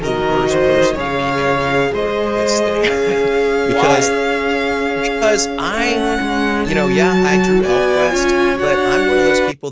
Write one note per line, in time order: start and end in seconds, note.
0.00 0.95 D#3
0.00 0.95 F#4
0.00 0.48 A#4
0.00 0.97 D#5
0.49 0.93 C5
0.93 1.91 C#3
0.93 5.71 G#4
0.93 1.88 C#5
0.93 1.94 F5
1.92 2.86 G#3
1.92 2.87 C5
1.92 2.86 D#5
2.86 5.70 C#4
2.86 7.62 C#5
2.86 5.71 F5
5.70 6.18 A3
5.70 6.69 C#4
5.70 6.65 F#5
6.21 6.68 G#3
6.65 7.63 F#3
6.65 8.10 F#4
6.65 7.61 A5
7.62 8.12 B3
7.62 8.10 D5
7.62 8.58 G#5
8.10 8.59 C#4
8.10 8.55 F4
8.10 9.08 C#5
8.55 9.52 D4
8.55 9.51 F#4
8.55 9.52 F#5
9.08 9.52 B4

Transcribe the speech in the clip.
the worst person to be interviewed for this thing. I think because because I, you know, yeah, I drew ElfQuest, but I'm one of those people